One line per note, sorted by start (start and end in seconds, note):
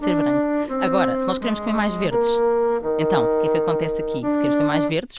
0.00 0.68 D4
0.68 1.38 C4
1.41 2.10 G#3
2.10 2.80 A#3
2.81 4.21 D#3
4.21 4.92 D4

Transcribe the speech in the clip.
ser branco. Agora, se nós queremos comer mais verdes, então, o que é que acontece aqui? Se queremos comer mais verdes,